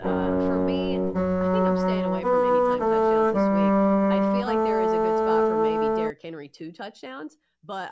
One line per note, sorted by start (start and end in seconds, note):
0.03 1.14 F#2
1.14 2.22 F#3
2.22 2.77 B3
2.79 3.33 A3
3.33 4.44 G3
4.44 6.10 A3